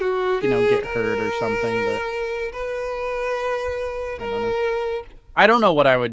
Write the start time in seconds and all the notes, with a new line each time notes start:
0.00 F#4
0.41 G#4
0.83 A#4
2.52 B4
4.19 A#4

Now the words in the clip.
you know, get hurt or something. But I don't know. I don't know what I would